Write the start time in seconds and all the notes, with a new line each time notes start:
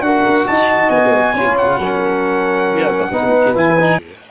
0.00 D4 F#4 A#4 F#5
0.47 D#4 D#5 A5
0.89 B3 G#5
1.34 C#4 F4 C#5
1.57 F#5
1.78 F#3 C#4 A#4
3.11 B3 D#4 B4
3.55 E3 E4 G#5
3.79 D#4